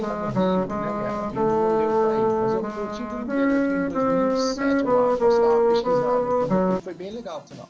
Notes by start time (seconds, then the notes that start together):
0.00 G#3
0.34 F#3
0.68 G#3
1.34 A3
2.61 G#3
3.26 C#4
3.93 C4
4.55 C#4
4.84 B3
5.19 A#3
5.82 B3
6.48 F#3